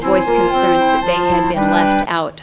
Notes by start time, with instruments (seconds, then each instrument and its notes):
0.00 bassoon C4, clarinet E4, oboe C5, flute G#5
0.25 bassoon A#3, clarinet F4
0.51 bassoon C4, flute G5
0.76 clarinet E4
1.01 bassoon F3, clarinet F4, flute A5
1.27 clarinet E4
1.54 bassoon G3, clarinet D4, oboe B4, flute G5